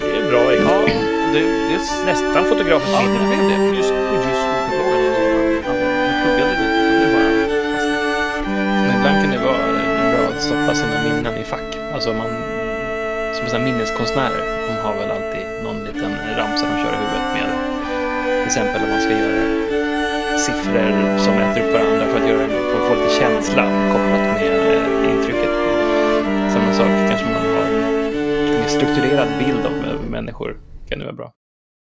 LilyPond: <<
  \new Staff \with { instrumentName = "violin" } { \time 4/4 \tempo 4 = 64 d''4 a''2 ais''4 | a''2 g''2 | fis''4 g''4 e''4 fis''4 | e''1~ |
e''4 fis''2 g''4~ | g''4 fis''4 e''2 | d''4 e''2 d''4 | e''2 fis''2 | }
  \new Staff \with { instrumentName = "violin" } { \time 4/4 a'2 d''2 | dis''8 e''8 c''4 b'4 a'4~ | a'4 b'4 a'2~ | a'1~ |
a'2. b'4 | a'2 b'4 a'8 g'8 | fis'4 b'4 a'8 g'8 f'4 | ais'4 a'2. | }
  \new Staff \with { instrumentName = "viola" } { \time 4/4 fis'4 e'4 fis'4 g'4~ | g'4 fis'8 e'8 d'4 e'4 | d'2 cis'4 d'4 | cis'1~ |
cis'4 d'2. | e'4 d'2 cis'4 | d'2 cis'4 d'4~ | d'4 cis'4 d'4 cis'4 | }
  \new Staff \with { instrumentName = "cello" } { \time 4/4 d'4 cis'4 d'4 g4 | c'4 a4 b4 cis'4 | d'4 g4 a4 d4 | a1~ |
a4 d'4 c'4 b4 | cis'4 d'4 g4 a4 | b8 a8 g4 a4 ais8 a8 | g4 a4 d2 | }
>>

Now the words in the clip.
det är bra egenskap. Ja, och det, det, Nästan fotografiskt ja, minne. det blev det, på just, på just skolkatalogen av någon annan anledning. Jag pluggade den inte, utan det Mm. bara fastnade. Men ibland kan det vara eh, bra att stoppa sina minnen i fack. Alltså man, som sådana minneskonstnärer, de har väl alltid någon liten ramsa de kör i huvudet med. Till exempel om man ska göra siffror som äter upp varandra för att, göra, för att få lite känsla kopplat med eh, intrycket. Mm. Samma sak, kanske man har en lite mer strukturerad bild av eh, människor. Kan det vara bra.